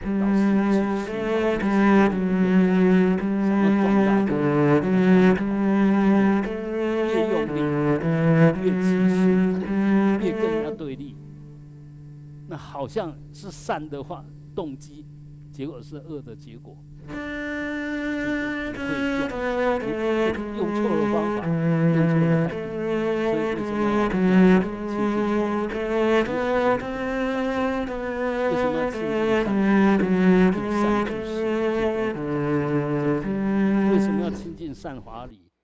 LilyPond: \new Staff \with { instrumentName = "cello" } { \time 4/4 \tempo 4 = 56 g4 a8 g8 fis4 g4 | d8 fis8 g4 a4 d8 e8 | fis4 g8 a8 d2~ | d1 |
d'4. cis'8 b8 a8 gis4 | e4 a4 gis8 fis8 gis4 | a8 b8 c'4 b4 a8 g8 | fis8 gis8 a4 d4 g4 | }